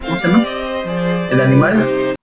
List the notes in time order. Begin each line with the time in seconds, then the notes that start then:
0.00 A3 C4 C5 F5
0.20 B3 G4 D5
0.43 C4 D#5
0.65 C5
0.84 F3 G#4 D5
1.29 G3 G4 B4
1.51 F4
1.71 C3 D#4 G4 C5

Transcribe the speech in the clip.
¿Cómo se llama? ¿El animal?